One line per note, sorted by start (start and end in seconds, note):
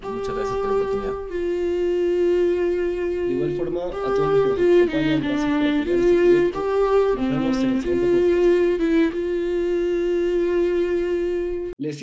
0.02 1.30 G4
1.30 3.91 F4
3.91 4.57 G4
4.57 4.88 F4
4.88 5.20 D#4
5.21 5.85 D4
5.85 6.51 F4
6.54 7.17 G4
7.17 7.82 C4
7.83 8.79 F4
8.79 9.11 E4
9.12 11.73 F4